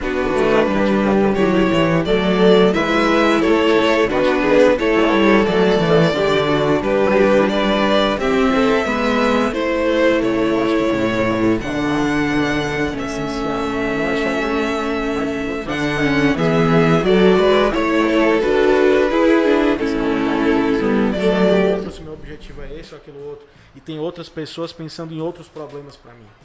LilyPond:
<<
  \new Staff \with { instrumentName = "violin" } { \time 4/4 \tempo 4 = 88 b'2 cis''4 d''4 | e''4 cis''4 b'4 cis''4 | d''2 b'4 d''4 | e''2 c''4 cis''4~ |
cis''4 fis''2 e''4~ | e''2. fis''4 | e''4 d''4 cis''4 b'4~ | b'4 a'2 d''4 | }
  \new Staff \with { instrumentName = "violin" } { \time 4/4 fis'4 g'2 a'4 | b'4 a'4 fis'8 gis'8 a'4~ | a'4 g'8 fis'8 g'4 b'4 | g'8 a'8 b'4 a'2~ |
a'1~ | a'1 | gis'4 a'8 b'8 cis''8 a'4. | gis'4 e'2 a'8 g'8 | }
  \new Staff \with { instrumentName = "viola" } { \time 4/4 d'2 e'4 a4 | e'2 d'4 e'4 | a4 d'2. | c'4 b4 e'2~ |
e'4 d'2 cis'4~ | cis'2. d'8 cis'8 | b4 fis'4 e'4 fis'4 | e'8 d'8 cis'4. b8 a4 | }
  \new Staff \with { instrumentName = "cello" } { \time 4/4 b8 a8 g4 fis8 e8 fis4 | gis4 a4 b4 a8 g8 | fis8 e8 d4 g2 | c'4 gis4 a2 |
a,4 d2 a4~ | a2. d4 | e4 fis8 gis8 a4 d'4 | e'4 a4. g8 fis4 | }
>>